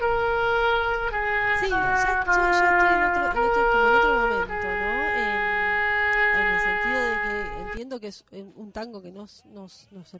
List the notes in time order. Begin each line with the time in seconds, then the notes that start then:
0.00 A#4
1.11 G#4
1.69 F#4
2.26 F4
3.34 A#4
4.48 G#4